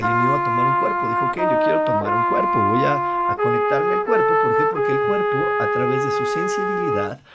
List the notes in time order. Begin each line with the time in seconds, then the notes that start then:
0.01 F4
1.37 D#4
2.04 F4
3.38 G#4
4.06 A4
4.74 G#4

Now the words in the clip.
alineó a tomar un cuerpo. Dijo, ok, yo quiero tomar un cuerpo, voy a, conectarme al cuerpo. ¿Por qué? Porque el cuerpo, a través de su sensibilidad,